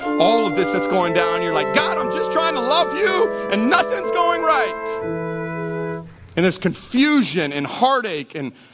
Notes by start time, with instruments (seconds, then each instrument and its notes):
0.00 tuba D4, trombone F4, horn A4, trumpet F5
0.50 trombone G4, horn B4
0.99 tuba A3, trombone A4, horn C5, trumpet E5
1.50 tuba G3
2.02 tuba F#3, trumpet D5
3.01 tuba G#3, trombone E4, horn B4
4.00 tuba A3, trumpet C5
4.53 horn A4
5.01 tuba E3, trumpet B4
5.53 horn G#4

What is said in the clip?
all of this that's going down, you're like, God, I'm just trying to love you and nothing's going right. And there's confusion and heartache and